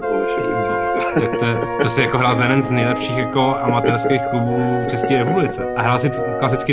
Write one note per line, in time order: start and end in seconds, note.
0.00 1.11 A3
0.00 2.24 F4
0.00 1.10 C5
0.00 1.11 F5
1.10 2.23 A#3
1.10 2.22 A#4
1.10 2.22 C#5
2.23 3.33 C4
2.23 3.33 D#4
2.23 4.45 G#4
2.23 3.34 D#5
3.33 4.44 C#4
3.33 5.56 C#4
3.33 4.44 F5
4.44 5.56 A#3
4.44 6.67 F#4
4.44 5.55 F#5
5.57 6.11 B3
5.57 6.12 B3
5.57 6.68 D#5
6.11 6.68 A#3
6.11 6.67 C#4